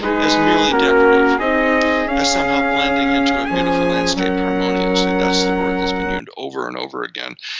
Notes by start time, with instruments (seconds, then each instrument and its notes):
0.00 bassoon G#3, viola D#4, flute G#4, trumpet B4
0.69 bassoon A#3, viola C#4, flute F#4, trumpet A#4
1.37 bassoon C4, viola D#4, flute G#4, trumpet D#5
2.06 bassoon C#4, viola C#4, trumpet F5
3.44 bassoon F3, trumpet G#5
4.15 bassoon F#3, flute A#4, trumpet F#5